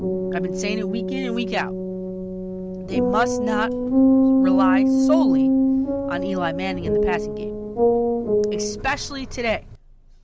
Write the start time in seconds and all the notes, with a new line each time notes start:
0.00 F#3
2.94 B3
3.90 C4
5.84 C#4
6.84 G#3
7.76 A#3
8.26 G#3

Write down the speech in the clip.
I've been saying it week in and week out. They must not rely solely on Eli Manning in the passing game, especially today.